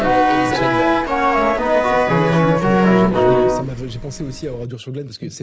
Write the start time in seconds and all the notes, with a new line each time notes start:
0.00 D#4 F#4 B4 F#5
0.54 E4 G#5
1.04 A#3 C#4 C#5 F#5
1.33 E5
1.56 B3 D#4 B4 D#5
1.83 F#4
2.09 E3 G#4 C#5
2.33 C#4
2.60 F#3 F#4 A#4
2.85 E4
3.10 B2 D#4 F#4 B4